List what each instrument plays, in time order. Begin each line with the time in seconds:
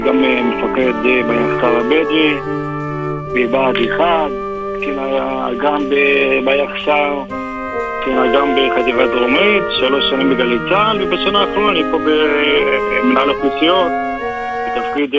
0.00 tuba A3, viola C#4, trumpet E4, flute A4
0.39 tuba G3
0.80 tuba F#3, viola D4, trumpet A4, flute D5
1.20 tuba D3, viola F#4
1.62 tuba A3, viola E4, flute C#5
1.80 viola F#4
2.04 viola G4
2.43 tuba D3, flute D5
2.87 viola F#4
3.24 tuba G3, viola G4, trumpet B4
7.28 tuba C4, trumpet C5, flute D#5
7.72 tuba A#3
8.10 tuba A3, viola F4, flute F5
8.90 tuba A#3, trumpet A#4, flute D5
9.32 tuba G#3
9.71 tuba G3, viola A#3, flute D#5
10.18 tuba F3
10.54 tuba D#3
10.92 tuba G#3, viola C4, trumpet G#4
11.34 tuba A#3, viola C#4
11.72 tuba C4, viola D#4
12.18 trumpet A#4
12.57 tuba G#3, viola G#4, trumpet C5
13.37 tuba C#4, trumpet C#5, flute F5
13.79 tuba C4
14.19 tuba A#3, viola A#4, flute F#5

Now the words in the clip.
גם מפקד ביחסר הבדואי, בבה"ד 1, קצין אג"ם ביחסר, קצין אג"ם בחטיבה דרומית, שלוש שנים בגלי צה"ל, ובשנה האחרונה אני פה במנהל אוכלוסיות, בתפקיד